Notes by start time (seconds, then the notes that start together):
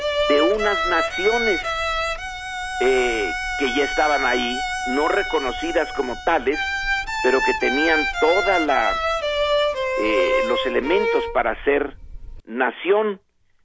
0.00 D5
0.59 E5
1.10 F#5
1.63 E5
2.17 F#5
6.52 G5
7.06 A5
7.60 G5
8.13 F5
8.68 E5
9.21 D5
9.74 C5
10.83 A#4